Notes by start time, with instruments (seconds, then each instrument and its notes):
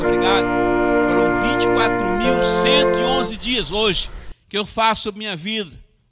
0.00 bassoon A#2, viola D4, trumpet F4, flute A#4
2.22 bassoon F3, viola A3, flute C5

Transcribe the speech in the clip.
Obrigado. Foram 24.111 dias hoje que eu faço minha vida.